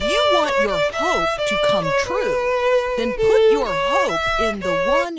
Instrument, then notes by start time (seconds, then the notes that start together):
violin
0.00 D5
0.45 C#5
0.68 D5
0.92 E5
1.38 D5
1.82 C#5
2.05 B4
3.17 A4
3.65 C#5
4.08 E5
4.61 C#5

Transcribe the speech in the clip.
you want your hope to come true, then put your hope in the one